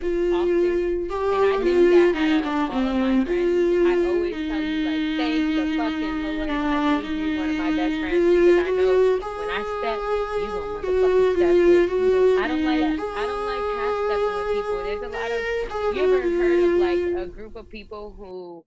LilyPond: \new Staff \with { instrumentName = "viola" } { \time 4/4 \tempo 4 = 111 f'2 g'4 f'4 | dis'8 d'8 c'4 f'2 | dis'1 | d'4 dis'2 f'4 |
fis'4 gis'2. | fis'4 f'4 fis'4 dis'4 | gis'1 | ais'4 gis'8 fis'8 f'2 | }